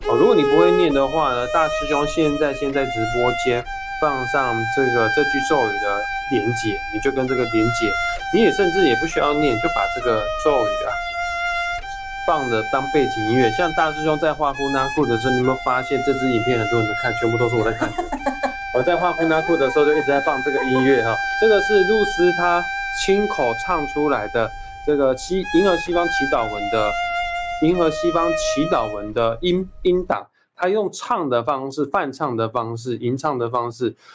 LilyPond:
\new Staff \with { instrumentName = "violin" } { \time 4/4 \tempo 4 = 66 gis'4 dis''2 f''4 | g''1 | f''4 g''4 f''4 dis''4 | f''4 g''2. |
gis''8 g''8 f''2. | g''1~ | g''1 | gis''8 g''8 f''4. dis''4. | }